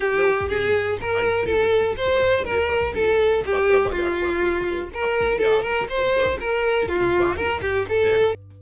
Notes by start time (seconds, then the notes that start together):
0.00 G4
0.49 G#4
1.01 A#4
1.46 A4
1.96 C5
2.44 A#4
2.94 A4
3.45 G4
3.91 F4
4.93 A#4
5.38 A4
5.62 A#4
5.89 C5
6.40 A#4
6.88 F4
7.36 A#4
7.61 G4
7.88 A4